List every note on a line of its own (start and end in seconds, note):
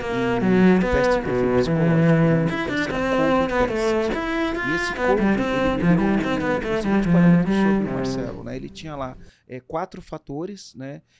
0.00 0.41 A#3
0.41 0.81 F#3
0.81 1.23 B3
1.24 1.65 B2
1.65 2.48 E3
2.49 2.68 E4
2.68 2.89 D4
2.90 3.49 C4
3.49 3.68 B3
3.68 4.09 A3
4.14 4.55 E4
4.55 4.96 F4
4.96 5.17 B3
5.19 5.38 G3
5.38 5.79 C4
5.81 5.98 F3
5.98 6.18 G3
6.24 6.40 C4
6.40 6.61 B3
6.63 6.84 A3
6.84 7.04 G3
7.04 7.45 F3
7.45 7.85 G3
7.85 8.26 C3